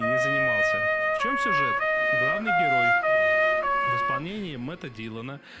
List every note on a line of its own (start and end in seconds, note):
0.00 1.19 D#5
1.19 1.79 C#5
1.79 2.40 D#5
2.46 3.02 F5
3.02 3.62 D#5
3.62 4.23 C#5